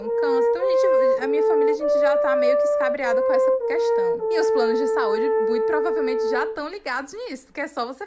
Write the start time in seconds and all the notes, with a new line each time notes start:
0.00 A#4
0.58 C5
1.18 A4
1.79 D5
3.01 C5
3.60 A#4
4.18 A4